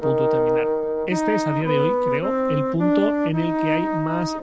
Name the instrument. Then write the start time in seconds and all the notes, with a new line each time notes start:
bassoon
0.00 D#3
1.09 D#4
1.64 B3
2.21 C4
2.78 D4
3.32 D#4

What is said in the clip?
punto de terminar. Este es a día de hoy, creo, el punto en el que hay más